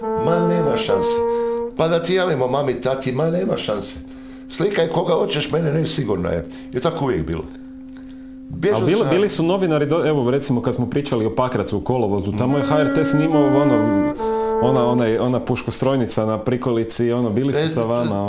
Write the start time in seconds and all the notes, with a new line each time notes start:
0.00 A3
0.86 A#3
1.69 C4
12.46 C#4
13.30 D4
14.17 A3